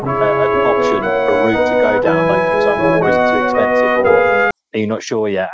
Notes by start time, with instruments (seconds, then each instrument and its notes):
0.00 tuba C#3, trombone E4, horn G#4
0.06 trumpet C#5
0.53 tuba C#4
0.76 tuba B3
1.01 tuba A#3, horn C#5, trumpet F#5
1.52 tuba B3, trombone D#4, horn B4
2.03 tuba E3, trombone E4, trumpet G#5
2.29 tuba F#3
2.51 tuba G#3
2.76 tuba E3, horn C#5
3.00 tuba B3, trombone F#4, horn D#5, trumpet F#5
3.38 horn C#5
3.52 horn B4, trumpet D#5
4.04 tuba A#3, trombone G#4, trumpet F5
4.28 tuba G#3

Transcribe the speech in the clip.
a an option a route to go down like for example or is it too expensive or are you not sure yet?